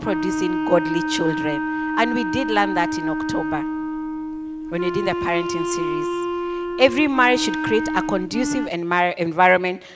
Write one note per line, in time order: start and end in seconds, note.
0.00 4.74 D#4
4.75 7.10 F4
7.10 8.28 D#4
8.28 8.68 D4